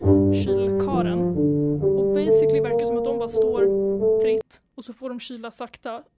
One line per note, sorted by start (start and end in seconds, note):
0.02 0.45 G2
0.45 0.90 G3
0.91 1.34 F3
1.34 1.79 D3
1.81 2.25 G3
2.25 2.67 A3
2.67 3.33 A#3
3.33 3.55 A3
3.56 3.99 G3
3.99 4.41 A3